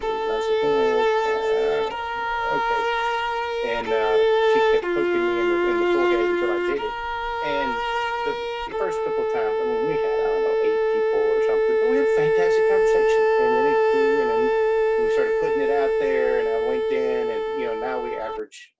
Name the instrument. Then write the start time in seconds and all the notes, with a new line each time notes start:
violin
0.00 A4
1.90 A#4
3.85 A4
4.82 F4
6.76 A#4
8.71 A4